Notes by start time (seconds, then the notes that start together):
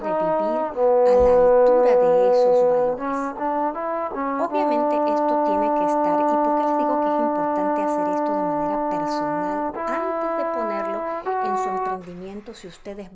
0.00 D#4
0.73 B3
2.97 C#4
3.38 D4
3.73 E4
4.14 C#4
4.49 D4
9.75 E4
11.25 F#4